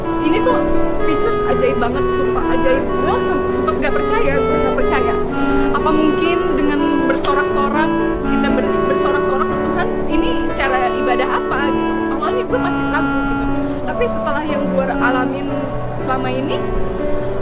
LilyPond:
\new Staff \with { instrumentName = "clarinet" } { \time 4/4 \tempo 4 = 125 e'2 gis'2 | fis'4 e'4 fis'2 | gis'4 a'4 gis'4 cis'4 | fis'2 e'4 fis'4 |
e'4 cis'4 fis'2~ | fis'4 e'4 fis'2 | e'4. fis'8 cis'2~ | cis'8. b16 a4 gis8 fis8 cis'4 | }